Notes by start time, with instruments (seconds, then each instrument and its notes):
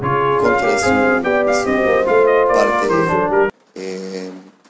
0.00 tuba C#3, trombone F4, horn G#4, trumpet C#5
0.41 tuba C#4, trumpet F5
0.62 trombone G4, horn A#4
0.81 tuba C4, trombone G#4, horn C5
1.22 tuba B3, trombone G4, horn D5, trumpet G5
1.47 trumpet F5
1.64 tuba C4, horn C5, trumpet D#5
1.85 tuba A#3
2.05 tuba A3, trombone F4, trumpet F5
2.26 trumpet D#5
2.48 tuba A#3, trumpet D5
2.69 horn A#4
2.88 tuba E3, trombone G4, trumpet C5
3.07 tuba F#3, trombone D4, horn A4
3.28 tuba G3, horn G4, trumpet A#4